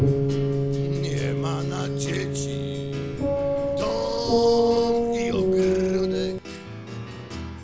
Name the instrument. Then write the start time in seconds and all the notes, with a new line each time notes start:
tuba
0.00 C#3
3.19 C#4
4.29 A#3
5.33 F#3